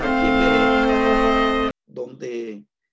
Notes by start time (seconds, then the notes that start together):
0.00 A3 C4 C5 F5
0.87 D#5